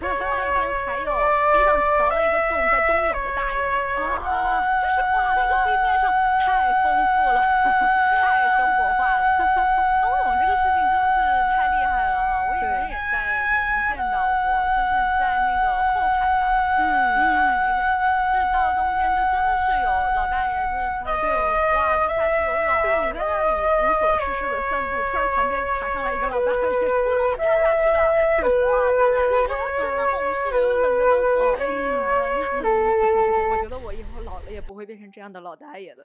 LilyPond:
\new Staff \with { instrumentName = "flute" } { \time 4/4 \tempo 4 = 57 cis''4 d''4 e''4 cis''4 | fis''1~ | fis''1~ | fis''16 gis''4 fis''2~ fis''8.~ |
fis''1 | dis''4 e''4 dis''4 cis''4~ | cis''4 b'4 e''4 b'4 | cis''4 b'4 cis''4 a'4 | }